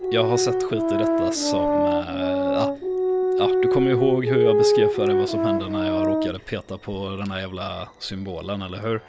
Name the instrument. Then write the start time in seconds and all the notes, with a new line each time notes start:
horn
0.00 F#4
0.69 E4
1.34 D4
2.07 C#4
2.81 F#4
4.23 G#4
4.93 F#4
5.27 E4
5.63 D#4